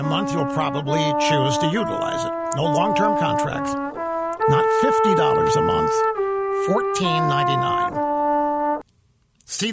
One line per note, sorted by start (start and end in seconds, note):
0.00 0.85 C#4
0.85 1.74 D4
1.74 2.61 E4
2.61 3.49 D4
3.50 3.94 C#4
3.95 4.39 E4
4.39 6.14 A4
6.14 7.02 G4
7.02 7.91 F4
7.91 8.79 D4